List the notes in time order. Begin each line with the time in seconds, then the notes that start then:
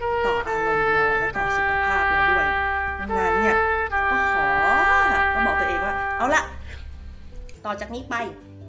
0.00 A#4
0.45 A4
1.33 G4
3.08 A4
3.90 G4